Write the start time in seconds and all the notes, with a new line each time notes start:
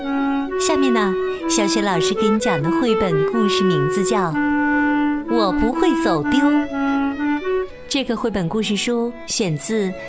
0.00 C#4
0.47 F#4
1.39 E4
1.90 F#4
2.14 A4
2.40 B4
2.61 E4
2.85 A4
3.08 G4
3.31 F#4
4.31 D4
5.24 E4
5.46 D4
5.71 E4
6.19 D4
6.68 C#4
7.15 D4
7.40 F#4